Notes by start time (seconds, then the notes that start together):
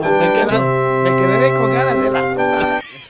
0.00 G3 D4 B4 G5
0.49 C3 C4 G4 E5
1.94 C4
2.12 F5
2.35 B3 D4 G5